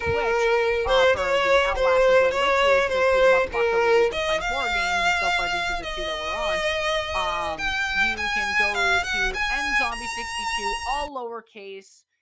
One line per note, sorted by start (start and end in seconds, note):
0.00 0.87 A#4
0.87 1.16 C5
1.16 1.74 C#5
1.75 2.31 C5
2.31 2.88 C#5
2.88 3.47 C5
3.52 4.10 A#4
4.11 4.40 D#5
4.40 5.82 F5
5.82 7.57 D#5
7.57 8.16 G5
8.17 8.74 G#5
8.74 9.03 F5
9.03 9.32 F#5
9.34 9.91 G#5
9.91 11.08 A#5